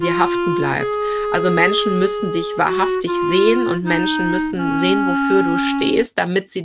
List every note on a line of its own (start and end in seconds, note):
0.00 0.76 F4
0.76 2.63 G#4
2.63 3.01 F#4
3.04 3.80 F4
3.82 4.54 D#4
4.54 6.06 C#4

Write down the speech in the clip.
dir haften bleibt. Also Menschen müssen dich wahrhaftig sehen und Menschen müssen sehen, wofür du stehst, damit sie